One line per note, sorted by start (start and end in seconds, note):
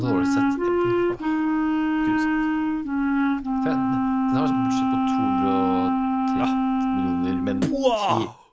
0.00 0.57 C#4
0.57 1.13 F4
1.19 2.84 D#4
2.84 3.40 C#4
3.42 7.95 C4